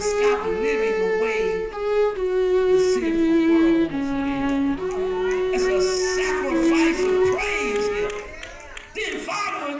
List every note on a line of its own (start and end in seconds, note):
0.00 0.41 G#4
0.41 1.71 A4
1.72 2.15 G#4
2.15 3.01 F#4
3.01 3.88 E4
3.90 4.77 C#4
4.77 6.50 F#4
6.50 6.93 E4
6.93 7.37 F#4
7.37 8.24 G#4